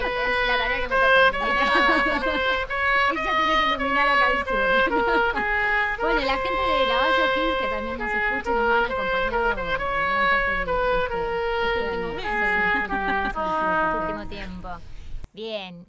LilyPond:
\new Staff \with { instrumentName = "oboe" } { \time 4/4 \tempo 4 = 135 b'2 c''4 cis''4~ | cis''4 c''4 cis''4 dis''4~ | dis''8 cis''4. c''4 ais'4 | gis'4. ais'8 c''2~ |
c''2 gis'4 ais'4 | c''4 ais'8 c''8 cis''2 | b'4 ais'2~ ais'8 gis'8~ | gis'4 g'4 dis'2 | }